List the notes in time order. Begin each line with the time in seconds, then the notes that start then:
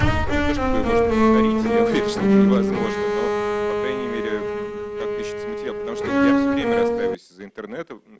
0.00 D#4
0.29 D4
0.57 C4
0.84 A#3
1.10 A3
1.65 A#3
1.90 G#3
2.19 G3
2.75 G#3
6.07 C#4
6.61 A#3